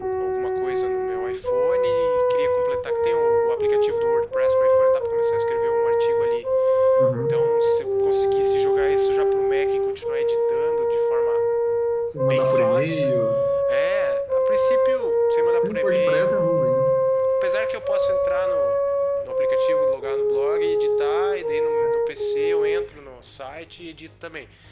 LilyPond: \new Staff \with { instrumentName = "horn" } { \time 4/4 \tempo 4 = 84 fis'2 b'2 | ais'4 gis'8 ais'8 c''4 ais'4~ | ais'4 c''4 ais'4 g'4~ | g'2 ais'2~ |
ais'4 c''4 cis''2 | c''4 ais'4 c''2~ | c''4 cis''2 c''4 | gis'2 ais'4 gis'4 | }